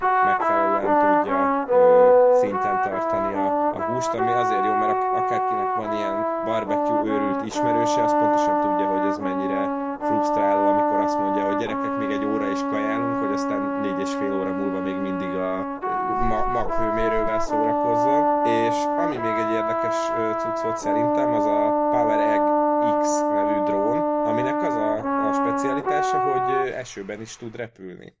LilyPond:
\new Staff \with { instrumentName = "trombone" } { \time 4/4 \tempo 4 = 72 fis'8 e'8 d'8 cis'8 b4 fis'8 e'8 | d'8 e'8 fis'2 e'4 | d'8 cis'8 d'2 cis'4 | d'2 cis'2~ |
cis'2. fis'4 | e'4 d'2 e'4~ | e'4 d'2.~ | d'2 cis'4 fis'4 | }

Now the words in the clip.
megfelelően tudja ö, szinten tartani a, a húst, ami azért jó, mert akárkinek van ilyen barbecue őrült ismerőse, az pontosan tudja, hogy ez mennyire frusztráló, amikor azt mondja, hogy gyerekek, még egy óra is kajálunk, hogy aztán négy és fél óra múlva még mindig a ma- maghőmérővel szórakozzon. És ami még egy érdekes cucc volt szerintem, az a Power Egg X nevű drón, aminek az a, a specialitása, hogy esőben is tud repülni.